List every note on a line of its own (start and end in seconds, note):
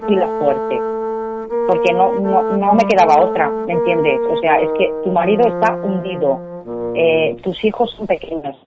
0.00 1.48 A3
1.48 2.22 A#3
2.22 2.59 A3
2.59 2.94 G3
2.94 3.68 A3
3.70 4.43 A#3
4.43 5.17 D#3
5.17 6.64 F3
6.64 7.38 A#2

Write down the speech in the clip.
fui la fuerte, porque no, no, no me quedaba otra, ¿me entiendes? O sea, es que tu marido está hundido, eh, tus hijos son pequeños,